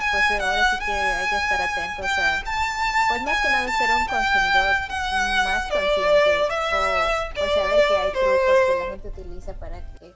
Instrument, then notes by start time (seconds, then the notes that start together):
violin
0.00 G#5
0.39 F#5
0.80 G#5
2.01 G5
2.45 A5
3.26 G#5
3.66 A5
4.07 G5
4.89 F#5
5.70 D5
6.49 E5
7.35 D5
8.13 C5